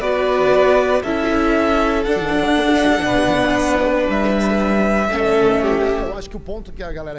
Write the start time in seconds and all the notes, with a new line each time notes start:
0.00 B3 F#4 B4 D5
1.03 C#4 E4 A4 E5
2.03 D4 F#5
3.05 B3 B4
4.09 G3 E5
5.08 A3 C#4 A4
5.61 G4